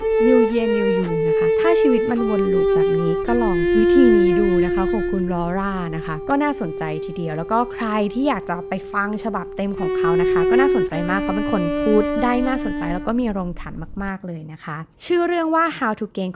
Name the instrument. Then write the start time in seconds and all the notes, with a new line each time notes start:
viola
0.00 A4
0.50 A#4
1.06 A4
2.16 G4
3.25 F4
5.43 G4
9.77 F#4
10.92 D4